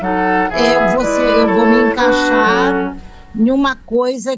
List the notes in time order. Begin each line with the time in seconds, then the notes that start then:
0.00 F#3 D#4 A4 F#5
0.49 E3 B3 G#4 E5
0.98 G#3 E4 B4 D5
1.46 A3 A4 C#5
1.96 B3 D4 F#4 B4
2.42 F#3 C#4 A4